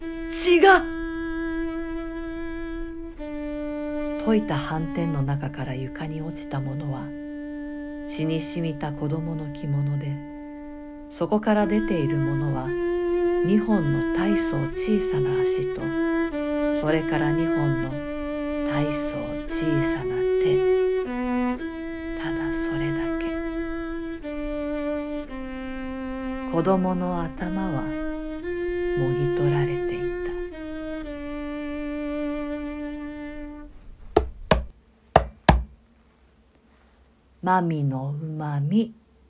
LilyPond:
\new Staff \with { instrumentName = "viola" } { \time 4/4 \tempo 4 = 57 e'2. d'4~ | d'8 cis'8 d'2.~ | d'2. e'4 | f'4 e'4 fis'4 e'8 d'8 |
e'4 d'4. e'8 fis'4 | b8 e'2~ e'8 d'4 | c'2 dis'4 f'4~ | f'4 dis'8 d'2~ d'8 | }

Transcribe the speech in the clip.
血が!」解いた斑点の中から床に落ちたものは血にしみた子供の着物でそこから出ているものは二本の大層小さな足とそれから二本の大層小さな手。ただそれだけ。子供の頭はもぎ取られていた。マミのうまみ